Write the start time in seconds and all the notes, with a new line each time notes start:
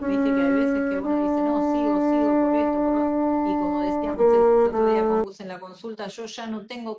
0.00 C#4
1.03 D4
4.17 A#3
4.71 A3